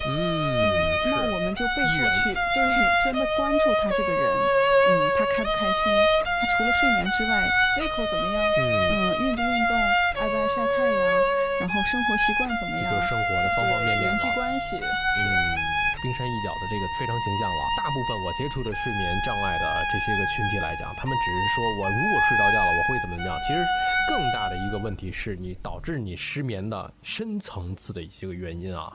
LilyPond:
\new Staff \with { instrumentName = "violin" } { \time 4/4 \tempo 4 = 77 dis''2 fis''4 f''4 | dis''4 cis''2 dis''4 | f''4 fis''4 dis''2 | f''4 cis''2 gis''4 |
f''2. fis''4 | gis''8 ais''2.~ ais''8 | gis''2. ais''4 | gis''4.~ gis''16 fis''2~ fis''16 | }